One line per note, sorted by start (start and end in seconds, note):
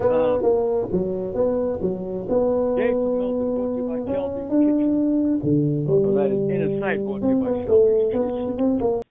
0.00 0.42 B3
0.42 0.87 A#3
0.92 1.34 F#3
1.34 1.79 B3
1.81 2.26 F#3
2.29 4.06 B3
4.06 4.49 C#4
4.49 5.39 D4
5.43 5.86 D3
5.86 7.21 G3
7.21 7.44 C4
7.44 7.66 B3
7.68 8.12 A3
8.12 8.57 B3
8.57 8.80 C4
8.80 9.02 A#3